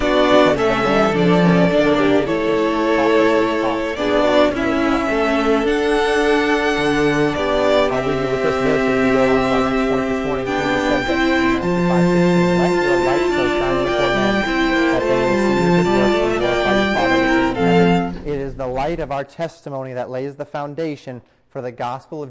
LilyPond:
<<
  \new Staff \with { instrumentName = "violin" } { \time 4/4 \tempo 4 = 106 d''4 e''4 d''2 | cis''2. d''4 | e''2 fis''2~ | fis''4 d''4 e''2~ |
e''2~ e''8 g''4.~ | g''8 a''2.~ a''8~ | a''8 g''2 a''4.~ | a''4 g''2 f''4 | }
  \new Staff \with { instrumentName = "violin" } { \time 4/4 fis'4 a'2~ a'8 g'8 | a'2. gis'8 fis'8 | e'4 a'2.~ | a'4 g'2.~ |
g'2.~ g'8 c''8~ | c''2.~ c''8 d''8~ | d''4. c''2~ c''8 | d''8. e''16 d''4 c''8 ais'8 a'4 | }
  \new Staff \with { instrumentName = "viola" } { \time 4/4 d'4 cis'4 d'8 cis'8 d'4 | e'2. d'4 | cis'2 d'2~ | d'2 c'2~ |
c'2~ c'8 d'4 e'8~ | e'8 f'2.~ f'8~ | f'4. e'4 f'4.~ | f'2 e'4 c'4 | }
  \new Staff \with { instrumentName = "cello" } { \time 4/4 b4 a8 g8 f4 ais4 | a2. b4 | cis'4 a4 d'2 | d4 b4 c'2~ |
c'2~ c'8 b4 c'8~ | c'8 f2 f'8 e'8 d'8 | c'8 ais8 g8 c'8 ais8 a8 g8 f8 | g8 a8 ais8 g8 c'4 f4 | }
>>